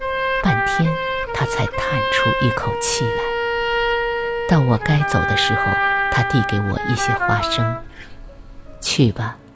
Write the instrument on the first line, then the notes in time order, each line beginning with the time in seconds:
oboe
0.00 C5
0.44 G4
0.83 C5
1.27 A#4
1.72 C5
2.61 A#4
4.79 G#4
4.98 G4
6.75 G#4
6.97 G4
7.19 F4
7.38 E4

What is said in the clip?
半天，他才叹出一口气来。到我该走的时候，他递给我一些花生，去吧，